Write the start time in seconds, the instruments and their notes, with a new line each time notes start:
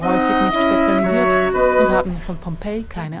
0.00 bassoon C4, clarinet D#4, oboe D#5, flute F#5
0.50 bassoon C#4, clarinet E4, flute E5
1.02 bassoon F#3, clarinet F#4, oboe C#5
1.52 bassoon B3, oboe B4, flute D#5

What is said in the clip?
häufig nicht spezialisiert und haben von Pompeji keine